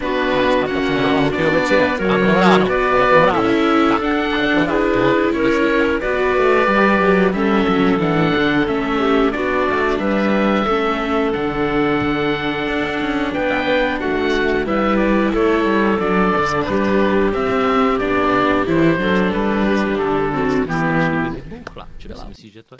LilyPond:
<<
  \new Staff \with { instrumentName = "oboe" } { \time 4/4 \tempo 4 = 90 b'4 fis''4 d''4 cis''4 | d''4 e''4 fis''4 b'4 | cis''4 d''2 e''4 | fis''4 e''4 d''4 e''4~ |
e''4 fis''2. | g''4 fis''4 e''8 d''8 cis''4 | d''4 b'4 e''4 d''4 | c''4 b'4 a'4 g'4 | }
  \new Staff \with { instrumentName = "clarinet" } { \time 4/4 fis'2~ fis'8 b'8 ais'4 | b'4 a'2 gis'4 | ais'4 b'2 a'4~ | a'4. g'8 fis'4 b'4 |
a'1 | b'4 fis'4 b'4 a'4~ | a'4 g'2.~ | g'8 a'4 g'4 fis'8 e'4 | }
  \new Staff \with { instrumentName = "viola" } { \time 4/4 d'4 cis'4 d'4 fis'4~ | fis'4 e'4 d'4 e'4~ | e'4 fis'4 g'4 cis'4 | d'4 cis'4 d'2 |
cis'4 d'2.~ | d'2 e'2 | d'2 c'4 d'4 | e'8 d'2 c'8 b4 | }
  \new Staff \with { instrumentName = "cello" } { \time 4/4 b4 ais4 b4 fis4 | b4 cis'4 d'2 | cis'4 b8 a8 g8 fis8 g8 fis8 | e8 d8 a4 b8 a8 g4 |
a4 d2 d'8 cis'8 | b4 a4 g4 a8 g8 | fis8 d8 g4 c'4 b4 | e8 fis8 g4 d4 e4 | }
>>